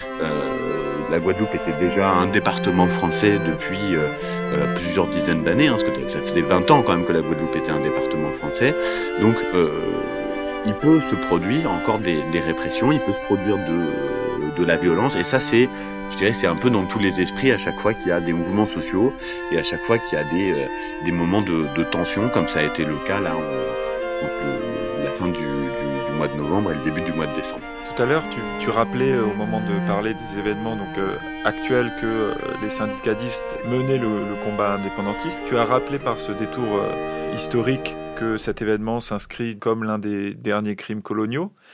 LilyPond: <<
  \new Staff \with { instrumentName = "violin" } { \time 4/4 \tempo 4 = 50 e''4 f''4 g''4 f''8 e''8 | d''8 c''8 d''4 c''4 f''4 | d''4 e''8 f''8 g''2 | fis''4 g''2. |
a''2 g''8 f''8 dis''4 | f''8 dis''8 d''4 dis''4 f''4 | g''1 | f''2 dis''2 | }
  \new Staff \with { instrumentName = "violin" } { \time 4/4 c''1~ | c''4 b'4 g'4 c''8 a'8 | g'2 c''4. b'8 | a'4 b'2 c''4~ |
c''2 d''4 c''4~ | c''4 ais'4 g'4 ais'4~ | ais'2. c''4~ | c''4 ais'8 gis'8 g'2 | }
  \new Staff \with { instrumentName = "viola" } { \time 4/4 g'4 a'4 g'4 a'4 | d'8 e'8 f'4 e'4 f'4 | d'4 c'8 d'8 e'4 d'4~ | d'2. e'4 |
f'2 d'4 g'4 | f'2 dis'4 d'4 | dis'1~ | dis'4 d'4 ais2 | }
  \new Staff \with { instrumentName = "cello" } { \time 4/4 c'8 b8 a8 g8 f8 e8 d8 f8 | g2 c4 a8 d'8 | b4 c'2 d'4 | d4 g2 c'4 |
f'4 dis'4 b4 c'8 ais8 | a4 ais4 c'4 ais8 gis8 | g8 f8 dis4 dis'8 d'8 c'8 ais8 | gis4 ais4 dis2 | }
>>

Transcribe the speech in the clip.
Euh, la Guadeloupe était déjà un département français depuis euh, euh plusieurs dizaines d'années, hein, parce que ça faisait 20 ans quand même que la Guadeloupe était un département français. Donc euh, il peut se produire encore des, des, répressions, il peut se produire de, de la violence, et ça c'est, je dirais, c'est un peu dans tous les esprits à chaque fois qu'il y a des mouvements sociaux et à chaque fois qu'il y a des, des moments de, de tension, comme ça a été le cas là entre la fin du, mois de novembre et le début du mois de décembre. Tout à l'heure, tu, rappelais euh, au moment de parler des événements donc euh, actuels que euh, les syndicalistes menaient le, combat indépendantiste. Tu as rappelé par ce détour historique que cet événement s'inscrit comme l'un des derniers crimes coloniaux.